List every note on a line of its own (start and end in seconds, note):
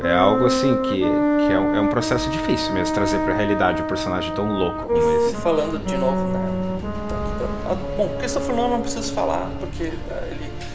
0.00 0.97 C4
0.99 1.96 D4
1.98 4.87 D#4
4.87 5.31 A#3
5.31 5.80 G#3
5.84 6.80 F#3
6.80 7.76 G#3
7.76 9.70 C#3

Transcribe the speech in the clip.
É algo assim que, que é, um, é um processo difícil mesmo trazer para a realidade um personagem tão louco como E esse. falando de novo, né? bom, Christopher Nolan não preciso falar, porque ah, ele